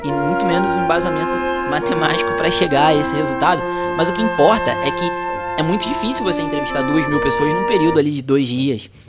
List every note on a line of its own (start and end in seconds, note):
0.00 0.91 C#4
0.00 2.70 F4
0.00 0.88 A#4
0.07 0.51 F5
0.51 0.94 G5
0.93 1.79 C4
0.93 1.80 C5
0.93 1.82 G#5
1.79 2.67 A#3
1.79 2.68 C#5
1.79 3.56 G5
2.67 3.55 C4
2.67 3.58 E4
2.67 6.21 C5
3.56 5.32 F3
3.56 7.96 F4
3.56 7.09 A5
5.34 5.78 F4
5.79 6.23 E4
6.21 6.67 D4
6.21 7.96 D5
6.67 7.11 C4
7.10 7.96 A#3
7.10 7.96 A#5